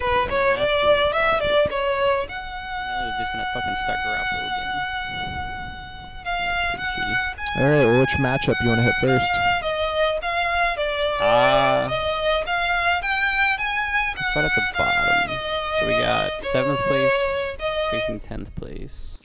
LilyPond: \new Staff \with { instrumentName = "violin" } { \time 4/4 \tempo 4 = 106 b'8 cis''8 d''4 e''8 d''8 cis''4 | fis''1~ | fis''2. f''4 | fis''4 gis''2 fis''4 |
f''4 dis''4 f''4 d''4~ | d''4 dis''4 f''4 g''4 | gis''4 fis''4 f''4 dis''4~ | dis''4 cis''2 dis''4 | }